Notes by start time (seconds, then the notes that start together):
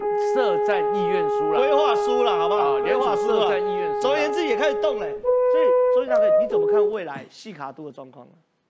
0.00 G#4
5.23 B4
6.07 D#5
6.50 G#4